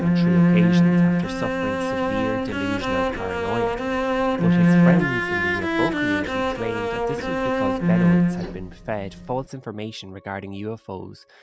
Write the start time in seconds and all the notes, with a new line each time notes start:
0.00 F3
1.23 C4
2.51 C#4
2.81 C4
3.15 A#3
3.78 C4
4.38 F3
4.99 F4
5.62 E4
5.92 D4
6.27 C4
6.55 A#3
7.21 C4
7.80 F3